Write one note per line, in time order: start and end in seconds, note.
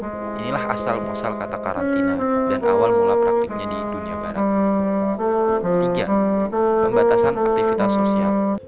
0.00 1.71 G#3
1.76 2.17 C#4
2.17 2.60 C4
2.60 3.46 A#3
3.48 4.34 G#3
4.34 5.17 G3
5.17 5.60 A3
5.61 6.04 F3
6.06 6.49 G3
6.51 6.90 A3
6.90 7.33 A#3
7.34 7.76 A3
7.76 8.58 G3